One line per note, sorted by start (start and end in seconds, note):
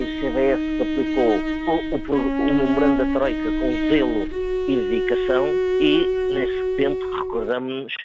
0.00 2.11 D#4
2.14 3.21 C#4
3.23 4.30 D#4
4.31 7.49 F#4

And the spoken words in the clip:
e o CDS aplicou o, o, o memorando da Troika com zelo e dedicação e nesse tempo recordamos